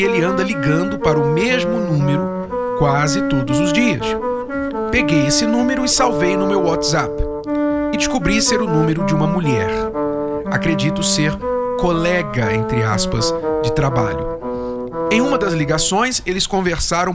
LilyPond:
\new Staff \with { instrumentName = "bassoon" } { \time 4/4 \tempo 4 = 121 ais8 c'8 cis'4 ais4 f4 | fis4 b4 cis'4 d'4 | a8 b8 cis'8 a8 d'2 | d2. d'4~ |
d'8 cis'8 b8 a8 g4 a4 | d4 g2 b4 | gis4 a4 fis8 e8 dis4 | e4 b,4 e2 | }